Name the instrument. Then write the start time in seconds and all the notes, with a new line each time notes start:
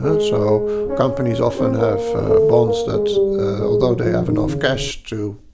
tuba
0.01 G#3
0.88 C#4
1.57 C4
1.78 A#3
2.27 A3
2.66 A#3
2.91 G#3
3.12 G3
3.59 G#3
3.80 F#3
4.02 F3
4.27 D#3
4.47 C#3